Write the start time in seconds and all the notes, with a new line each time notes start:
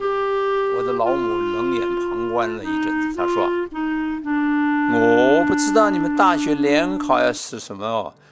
0.00 G4
1.02 F4
2.61 D#4
3.14 F4
3.71 D#4
4.22 D4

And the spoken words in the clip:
我的老母冷眼旁观了一阵子，她说：“我不知道你们大学联考要是什么哦，